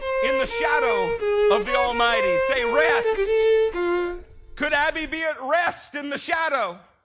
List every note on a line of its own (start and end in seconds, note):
0.00 0.46 C5
0.49 1.18 A#4
1.19 1.65 G#4
1.66 1.89 C#5
1.89 2.10 A#4
2.10 2.56 C5
2.57 3.03 A#4
3.03 3.15 A4
3.15 3.26 G4
3.26 3.72 A4
3.73 4.20 F4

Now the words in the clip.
in the shadow of the Almighty. Say rest. Could Abby be at rest in the shadow?